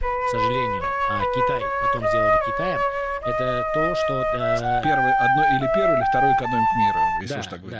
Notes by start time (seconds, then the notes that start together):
0.01 B4
0.80 C#5
1.19 B4
1.59 C#5
2.01 D#5
2.41 C#5
3.21 D#5
4.39 E5
4.61 F#5
4.83 G5
5.60 E5
6.00 G5
6.42 A5